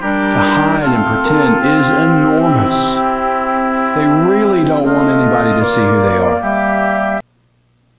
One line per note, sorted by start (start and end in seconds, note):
0.00 0.82 G3
0.00 0.82 D4
0.00 0.80 G4
0.00 0.81 A#4
0.80 1.22 A3
0.80 5.62 C4
0.80 2.40 F4
0.80 1.61 A4
1.22 1.60 A#3
1.60 4.80 C4
1.60 4.81 G4
2.42 4.82 E4
4.82 5.59 A3
4.82 6.41 F4
4.82 5.61 D#5
5.59 6.39 A#3
5.59 6.41 D5
5.65 7.21 A#3
6.41 7.21 G3
6.41 7.21 G4
6.41 7.21 E5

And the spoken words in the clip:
to hide and pretend is enormous. They really don't want anybody to see who they are.